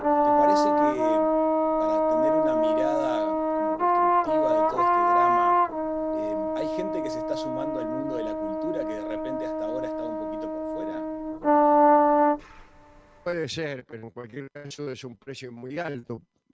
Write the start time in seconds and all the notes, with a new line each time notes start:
0.00 D4
0.95 D#4
3.79 F4
4.26 D#4
4.76 F4
5.70 D#4
11.43 D4